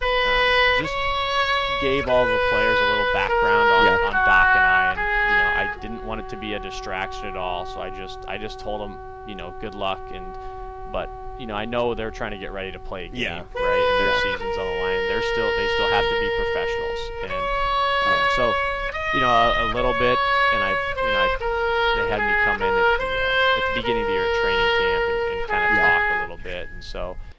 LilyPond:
\new Staff \with { instrumentName = "oboe" } { \time 4/4 \tempo 4 = 73 b'4 cis''4. b'4. | ais'4 fis'4 gis'4 fis'4~ | fis'1~ | fis'1~ |
fis'8 b'4 ais'2~ ais'8~ | ais'4 cis''2 dis''4 | cis''4. c''8 ais'4 gis'8 ais'8 | c''4 ais'2 gis'4 | }